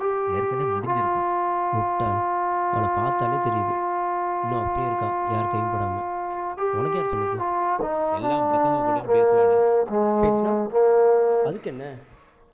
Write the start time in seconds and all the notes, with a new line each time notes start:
0.00 G4
0.84 F4
6.57 G4
7.38 F4
7.81 D#4
8.21 D4
9.04 A#3
9.89 G#3
10.70 A#3